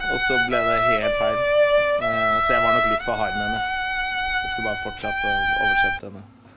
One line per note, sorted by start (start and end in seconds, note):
0.00 0.50 F#5
0.50 1.00 E5
1.01 2.00 D5
2.00 3.00 E5
3.00 5.00 F#5
5.02 5.99 G5